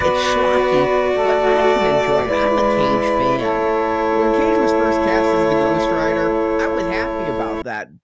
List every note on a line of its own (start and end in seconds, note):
0.00 1.15 B3
0.00 2.26 F#4
0.00 1.12 B4
0.00 3.38 D5
1.14 2.26 A3
1.14 2.27 A4
2.26 3.38 G#3
2.26 7.62 E4
2.26 3.40 B4
3.38 7.62 A3
3.38 7.62 A4
3.38 7.62 C#5